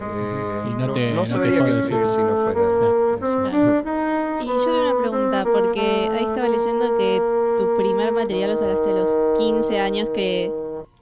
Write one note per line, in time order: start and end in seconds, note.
0.00 1.27 G#3
1.28 1.90 C#4
1.90 2.53 A3
2.53 3.17 A#3
3.21 3.51 C4
3.51 3.83 D4
3.84 4.45 D#4
4.45 5.09 B3
5.11 5.43 C4
5.43 5.74 A#3
5.74 6.38 A3
6.40 8.29 A#3
8.29 10.84 D#3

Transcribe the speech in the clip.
Eh, Y no no, te- no no te sabría qué escribir decirlo. si no fuera Claro. eso. Claro. Y yo tengo una pregunta, porque ahí estaba leyendo que tu primer material lo sacaste a los 15 años, que